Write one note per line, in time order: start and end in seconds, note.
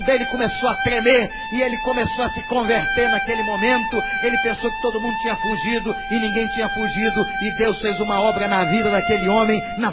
0.00 1.29 G5
1.29 2.59 A5
2.62 3.26 G5
3.26 3.91 A5
3.91 4.56 G5
4.58 5.87 A5
5.87 7.83 G5
7.86 9.80 F5